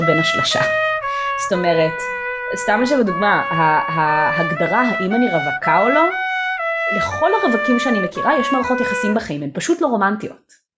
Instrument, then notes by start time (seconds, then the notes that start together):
trumpet
0.00 E5
0.50 D#5
1.01 C#5
1.53 B4
3.05 C#5
4.06 D5
4.56 E5
5.09 F#5
5.62 E5
6.10 F#5
6.58 E5
7.10 D5
8.15 C#5
8.63 B4